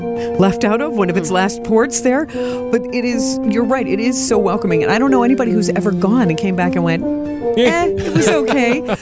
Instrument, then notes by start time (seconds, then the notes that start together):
tuba
0.00 A#3
2.32 B3
3.11 C4
4.30 A#3
4.67 A3
5.07 G3
5.44 F3
6.22 A#3
6.61 C4
7.01 D4
7.41 A#3
7.80 G3
8.17 A3
8.56 B3